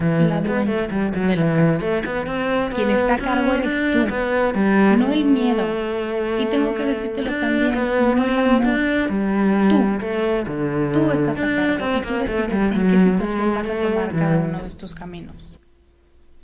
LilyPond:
\new Staff \with { instrumentName = "cello" } { \time 4/4 \tempo 4 = 132 e4 b8 a8 g8 fis8 e4 | a8 b8 c'4 b4 cis'4 | d'4 b4 g4 a4~ | a1 |
d'4 b4 c'4 d'4 | g2 a4 d4~ | d4 d'4 c'8 ais8 a8 g8 | fis4 gis4 a4 e4 | }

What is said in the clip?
la dueña de la casa. Quien está a cargo eres tú, no el miedo. Y tengo que decírtelo también, no el amor, tú. Tú estás a cargo y tú decides en qué situación vas a tomar cada uno de estos caminos.